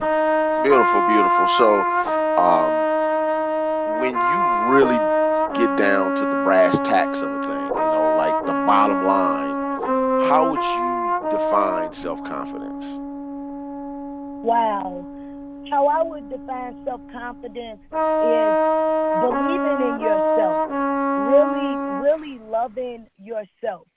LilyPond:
\new Staff \with { instrumentName = "trombone" } { \time 4/4 \tempo 4 = 87 dis'4 f'2 dis'4~ | dis'2 f'4 dis'4 | cis'2.~ cis'16 dis'8.~ | dis'16 cis'2 c'4 f'8.~ |
f'16 dis'4 cis'2~ cis'8.~ | cis'1~ | cis'2 dis'2 | cis'4 dis'4 cis'2 | }